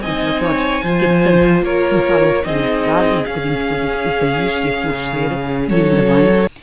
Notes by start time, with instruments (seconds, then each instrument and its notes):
0.00 cello C4, viola D#4, violin D#5 G#5
0.43 violin C#5
0.83 cello F3, viola F4, violin C5
1.62 cello A#3, violin A#4 C#5
2.42 cello C4, viola D#4, violin G#4 D#5
3.25 viola C#4, cello C#4, violin F5
4.90 cello C#3
5.69 cello F#3, violin A4 C#5